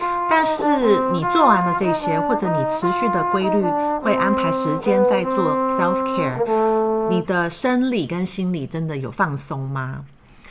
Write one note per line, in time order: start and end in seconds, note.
0.00 0.39 F4
0.39 0.59 D#4
0.61 0.81 D4
0.82 1.22 C4
1.22 1.82 F4
1.82 2.01 D#4
2.01 2.42 D4
2.43 2.81 D#4
2.81 3.41 F4
3.41 3.61 D#4
3.61 4.01 D4
4.01 4.82 C4
4.84 5.22 B3
5.22 6.33 C4
6.36 6.45 A#3
6.45 7.26 A3